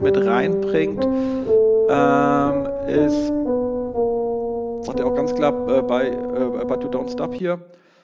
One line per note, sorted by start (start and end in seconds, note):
0.00 0.96 G3
0.97 1.46 C4
1.46 1.95 A3
1.95 2.45 B3
2.45 2.94 C#4
2.96 3.45 D4
3.45 3.94 B3
3.94 4.92 A#3
4.93 7.39 B3